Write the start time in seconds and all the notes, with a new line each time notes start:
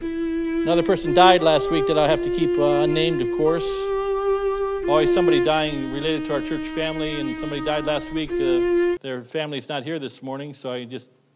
0.01 E4
1.03 F4
1.38 G4
2.07 F4
3.45 G4
4.83 F4
5.48 D#4
8.29 F4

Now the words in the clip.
Another person died last week that I have to keep uh, unnamed, of course. Always somebody dying related to our church family, and somebody died last week. Uh, their family's not here this morning, so I just